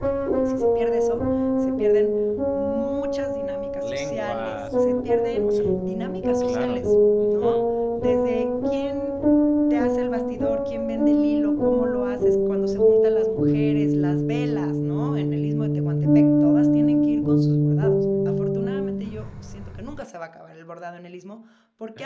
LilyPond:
\new Staff \with { instrumentName = "tuba" } { \time 4/4 \tempo 4 = 101 cis'8 c'8 ais4 c'4 gis4 | cis'1 | b8 ais8 gis8 fis4 b4 gis8~ | gis8 ais4 b4 cis'4 d'8~ |
d'8 b4 cis'4 d'4 b8~ | b8 g4 a4 d4.~ | d2. d'4~ | d'4 d4 g2 | }